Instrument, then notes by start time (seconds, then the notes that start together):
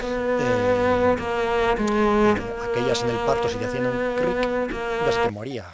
cello
0.00 B3
1.18 A#3
1.77 G#3
2.38 A#3
3.51 B3
4.71 A#3